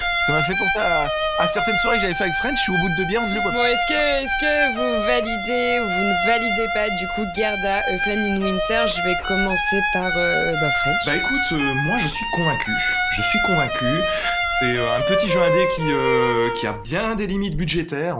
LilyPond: \new Staff \with { instrumentName = "violin" } { \time 4/4 \tempo 4 = 114 f''4 g''8 f''8 dis''4 f''4 | g''2 f''2 | g''4 dis''4 f''2~ | f''2 g''2 |
dis''4 f''8 fis''8 gis''4 fis''4 | f''4 fis''4 gis''4 ais''4 | fis''4 f''4 dis''4 f''4 | dis''8 d''8 c''4 ais'2 | }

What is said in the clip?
Ça m'a fait penser à, à certaines soirées que j'avais fait avec French, je suis au bout de deux bières, on ne le voit Bon, est-ce que, est-ce que vous validez ou vous ne validez pas du coup Gerda, A Flame in Winter? Je vais commencer par euh, bah, French. Bah écoute, euh, moi je suis convaincu. Je suis convaincu. C'est euh, un petit jeu indé qui euh, qui a bien des limites budgétaires.